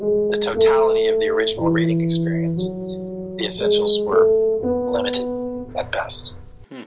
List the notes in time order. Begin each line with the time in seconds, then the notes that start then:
0.00 G#3
0.55 A3
1.58 E3
2.56 F#3
3.59 G#3
4.10 A3
4.63 B3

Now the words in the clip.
the totality of the original reading experience, the essentials were limited at best, hmm.